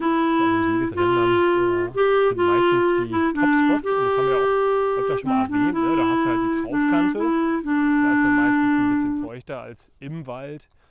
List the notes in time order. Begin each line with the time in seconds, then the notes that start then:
0.00 E4
0.94 F4
1.94 G4
2.34 F4
3.09 E4
3.33 D4
3.83 G4
5.23 C4
5.48 D4
5.71 E4
6.69 D4
7.15 E4
7.62 D4